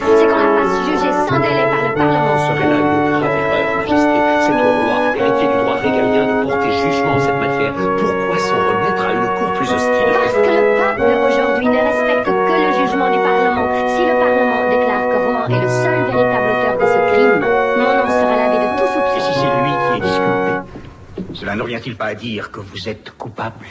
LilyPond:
<<
  \new Staff \with { instrumentName = "trumpet" } { \time 4/4 \tempo 4 = 93 a'2 e''4 fis''4~ | fis''4 e''4 fis''4 gis''4 | fis''2 f''2 | cis''2. dis''4 |
e''4 fis''4 dis''4 cis''4 | fis''4 dis''2. | b'4 dis''4 f''4 fis''4 | gis''2. fis''4 | }
  \new Staff \with { instrumentName = "horn" } { \time 4/4 e'4 fis'4 a'2~ | a'2. b'4 | cis''4 gis'2. | ais'2. b'4~ |
b'4 cis''4 b'4 ais'8. b'16 | ais'4 b'2. | fis'4 b'2 cis''4 | dis''4 cis''4. b'8 ais'4 | }
  \new Staff \with { instrumentName = "trombone" } { \time 4/4 cis'4. d'8 e'4 d'4 | fis'4 e'4 d'2 | cis'4 dis'4 cis'2~ | cis'4 fis'2. |
gis'4 cis'4 dis'8 e'8 fis'4~ | fis'1 | dis'4 fis'4 gis'4 fis'4~ | fis'2 f'4 cis'4 | }
  \new Staff \with { instrumentName = "tuba" } { \time 4/4 a8 gis8 fis4 cis4 d4 | d'4 cis'4 d'4 b4 | ais4 c'4 cis'4 cis4 | fis2. b8 ais8 |
gis4 ais4 b4 fis4~ | fis4 b2. | b,4 b4 ais8 gis8 ais4 | b4 cis'4 cis4 fis4 | }
>>